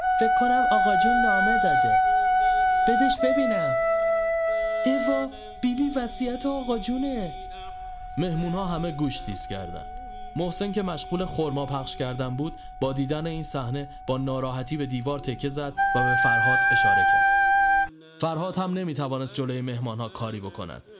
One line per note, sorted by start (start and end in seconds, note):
0.00 3.16 F#5
3.16 5.24 E5
5.24 15.76 F#5
15.76 17.86 G5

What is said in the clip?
فکر کنم آقا جون نامه داده. بدش ببینم. ایوا بیبی وصیت آقا جونه. مهمون ها همه گوش تیز کردند. محسن که مشغول خورما پخش کردن بود با دیدن این صحنه با ناراحتی به دیوار تکه زد و به فرهاد اشاره کرد فرهاد هم نمی‌توانست جلوی مهمان ها کاری بکند